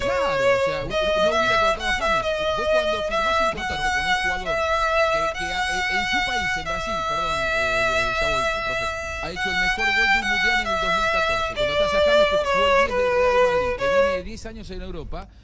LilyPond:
\new Staff \with { instrumentName = "violin" } { \time 4/4 \tempo 4 = 135 cis''2 dis''4 e''4 | fis''8 e''8 dis''2 e''4 | fis''2 e''2 | fis''2. e''4~ |
e''1~ | e''4 fis''4 g''4 fis''4 | e''2 d''2 | cis''4 b'2 cis''4 | }